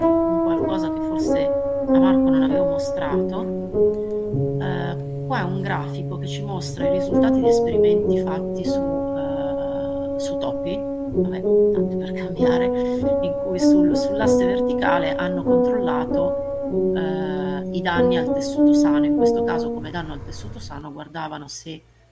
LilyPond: \new Staff \with { instrumentName = "tuba" } { \time 4/4 \tempo 4 = 97 e'4 dis'4 cis'4 c'4 | cis'4 fis4 gis4 cis4~ | cis2. cis'8 c'8 | ais8 gis8 fis4 cis'2~ |
cis'2 fis8 gis8 fis4 | b4 cis'4 d'8 cis'8 b4 | cis'4 b4 cis'4 fis4~ | fis4 b8 cis'8 d'4 ais4 | }